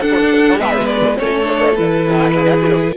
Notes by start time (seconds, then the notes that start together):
0.00 D4 A4 F#5
0.58 G#3 B3 B4 E5
0.85 D5
1.18 A3 C#4 A4 C#5
1.43 D4
1.75 E3 E4 B4
2.34 G#4